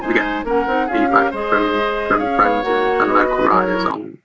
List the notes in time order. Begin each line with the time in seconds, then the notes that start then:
0.00 G#3 D#4 C5 G#5
0.43 A#3 C#4 A#4 F#5
0.67 C4 D#4
0.86 C#4 F4 G#4 F5
1.09 G4 A#4
1.31 G#3 G#4 C5 D#5
2.18 C#4 C#5 F5
2.41 B3
2.61 A#3 F#4 F#5
3.07 B3 D#5
3.28 B4
3.50 F#3 A#4 C#5
3.70 E4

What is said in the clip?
we get feedback from from friends and, and local riders on